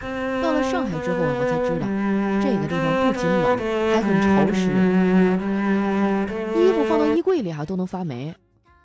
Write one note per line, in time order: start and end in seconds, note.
0.01 0.91 C4
0.92 1.80 B3
1.80 2.69 G3
2.70 3.14 C4
3.14 3.58 B3
3.58 4.01 A3
4.01 4.46 G3
4.50 5.38 F#3
5.38 6.28 G3
6.28 7.16 A3